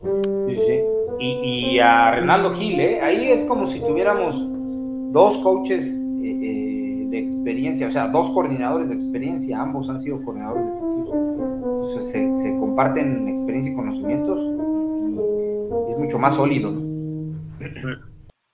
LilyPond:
\new Staff \with { instrumentName = "tuba" } { \time 4/4 \tempo 4 = 111 g4 a4 b4 c'4 | f4 f'8 e'8 d'8 c'8 ais4 | c'1~ | c'1~ |
c'2.~ c'8 f'8 | e'8 d'8 c'8 b4 c'4.~ | c'2 d'4 dis'4 | gis4 ais4 dis2 | }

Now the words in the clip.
Sí, sí. Y, a Renaldo Gil, ¿eh? ahí es como si tuviéramos dos coaches eh, eh, de experiencia, o sea, dos coordinadores de experiencia, ambos han sido coordinadores defensivos. Se, comparten experiencia y conocimientos y, y, es mucho más sólido, ¿no?